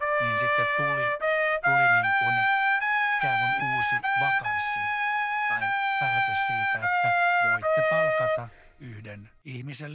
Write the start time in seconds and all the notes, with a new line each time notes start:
0.00 D5
1.20 D#5
1.63 F5
2.03 G5
2.80 G#5
3.20 G5
3.59 G#5
4.02 G5
4.43 G#5
5.60 G5
6.81 F5
7.62 D#5